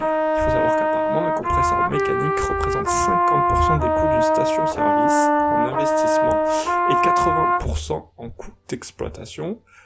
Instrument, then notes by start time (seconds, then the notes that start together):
trombone
0.00 D#4
1.43 F4
1.91 G4
2.85 F4
3.79 D#4
4.75 D4
5.74 D#4
6.65 F4